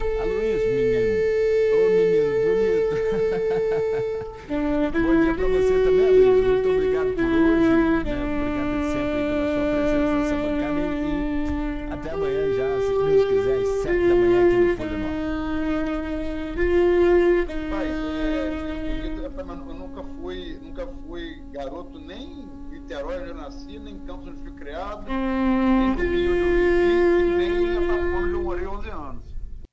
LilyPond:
\new Staff \with { instrumentName = "viola" } { \time 4/4 \tempo 4 = 67 a'1~ | a'4 d'8 e'8 fis'2 | e'4 d'2.~ | d'4. g'2 f'8~ |
f'8 dis'2 f'4 dis'8~ | dis'4. cis'2~ cis'8~ | cis'1 | c'4 f'2. | }